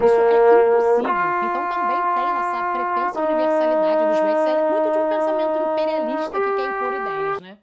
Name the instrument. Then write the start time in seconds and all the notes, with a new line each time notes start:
trombone
0.00 A#3
1.05 F4
3.14 D#4
6.33 G4